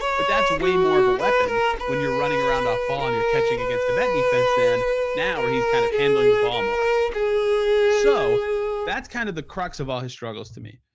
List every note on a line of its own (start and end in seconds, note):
0.00 0.59 C#5
0.60 1.19 F#4
1.19 1.46 B4
1.46 1.76 A#4
1.78 2.97 B4
2.99 3.57 A#4
3.57 5.35 B4
5.35 5.92 A#4
5.92 6.51 G#4
6.52 7.11 A#4
7.13 8.91 G#4